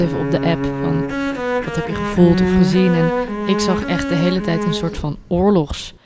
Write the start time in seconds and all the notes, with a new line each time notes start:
0.00 C#3
1.09 C#4
1.35 B3
1.64 A#3
1.89 G#3
2.18 F#3
2.74 B3
3.27 G#3
3.82 C#4
4.38 G#3